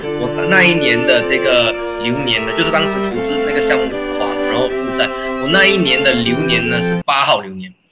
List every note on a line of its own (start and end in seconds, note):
0.00 0.77 D3
0.00 2.33 F4
0.00 1.56 A4
0.00 2.35 D5
0.77 1.16 D4
1.17 1.56 C4
1.56 2.35 A#3
1.56 3.12 A#4
2.33 2.73 A3
2.33 3.11 G4
2.33 3.13 E5
2.73 3.12 G3
3.13 3.91 A3
3.13 3.91 C4
3.13 3.90 A4
3.13 3.90 F5
3.90 4.69 B3
3.90 4.69 D4
3.90 5.46 G4
3.90 4.68 D5
4.69 7.02 C4
4.69 5.47 C4
4.69 5.84 E5
5.47 6.25 A3
5.47 6.24 A4
5.84 6.23 F5
6.23 6.65 E3
6.23 6.63 G4
6.23 7.01 G5
6.63 7.02 F3
6.63 7.02 A4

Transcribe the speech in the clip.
我那一年的这个流年呢，就是当时投资那个项目垮了，然后负债。我那一年的流年呢是八号流年，